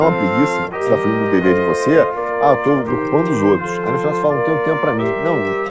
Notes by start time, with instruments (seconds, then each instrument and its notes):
0.00 tuba F3, trombone C4, horn A4, trumpet F5
0.71 tuba G3, trombone G4, horn A#4, trumpet D#5
1.41 tuba A3, trombone F4, horn C5
2.14 tuba A#3, horn A#4, trumpet D5
2.85 tuba D#3, trombone G4, trumpet C5
3.57 tuba F3, trombone F4, horn A4
4.28 tuba A#3, horn A#4, trumpet D5
4.97 tuba G3, trombone G4, trumpet E5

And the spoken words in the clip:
uma preguiça, você está é. fugindo do dever de você. Ah, eu estou me ocupando dos outros. Aí no final você fala, não tenho tempo para mim. Não,